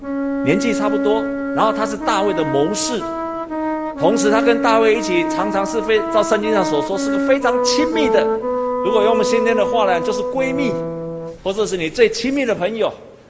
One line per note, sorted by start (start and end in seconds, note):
0.00 1.97 C#4
1.99 2.97 D#4
2.98 3.47 E4
3.48 3.94 D#4
3.94 4.92 C#4
4.92 5.90 D#4
5.95 6.41 E4
6.41 6.90 D#4
6.91 7.39 C#4
7.39 7.89 B3
7.90 8.39 A3
8.39 10.35 B3
10.35 11.33 E3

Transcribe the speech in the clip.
年纪差不多，然后他是大卫的谋士，同时他跟大卫一起常常是非照圣经上所说是个非常亲密的，如果用我们今天的话来讲，就是闺蜜，或者是你最亲密的朋友，